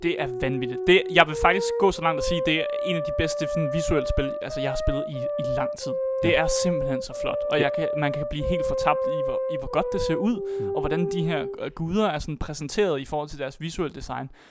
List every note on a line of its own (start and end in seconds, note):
0.00 1.26 F#4
1.26 1.91 A#4
1.94 2.55 C5
2.55 4.47 D5
4.47 5.11 D#5
5.12 5.77 D5
5.79 7.09 C5
7.10 8.38 D5
8.38 9.66 C5
9.66 10.30 B4
10.32 11.61 G4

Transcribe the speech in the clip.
Det er vanvittigt. Det, jeg vil faktisk gå så langt at sige, det er en af de bedste sådan, visuelle spil, altså jeg har spillet i, i lang tid. Det Ja. er simpelthen så flot, og jeg kan, man kan blive helt fortabt i hvor, i, hvor godt det ser ud, Mm. og hvordan de her øh, guder er sådan præsenteret i forhold til deres visuelle design.